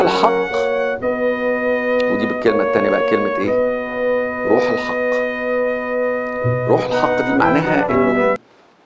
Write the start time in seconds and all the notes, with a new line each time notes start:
0.00 F#3 C#4 A#4 F#5
0.49 A#3 F#4 C#5
1.00 B3 B4 D#5
2.45 A#3 C#5
3.44 B3 B4 D#5
6.43 B2
6.89 B3 D#4 F#5
7.39 E3 E4 G5
7.62 F#3 D#4 F#5
7.77 D4
7.88 G3 C#4 E5
8.15 B3